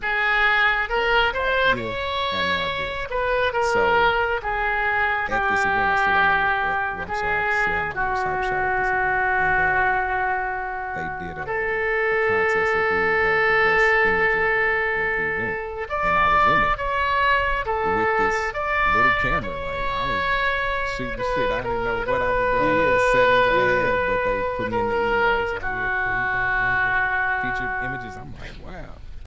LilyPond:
\new Staff \with { instrumentName = "oboe" } { \time 4/4 \tempo 4 = 68 gis'4 ais'8 c''8 cis''4. b'8 | ais'4 gis'4 g'2 | gis'4 fis'2.~ | fis'4 a'2.~ |
a'2 d''4 cis''4 | a'4 d''4 cis''2 | b'8 ais'8 b'2. | ais'4 fis'2. | }